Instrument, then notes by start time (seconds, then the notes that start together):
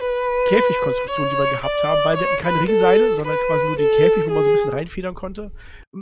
violin
0.00 B4
1.07 C#5
1.63 D5
2.14 C#5
2.44 B4
2.66 A4
3.24 B4
3.76 A4
4.28 G#4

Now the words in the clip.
Käfigkonstruktion, die wir gehabt haben, weil wir hatten keine Ringseile, sondern quasi nur den Käfig, wo man so ein bisschen reinfedern konnte.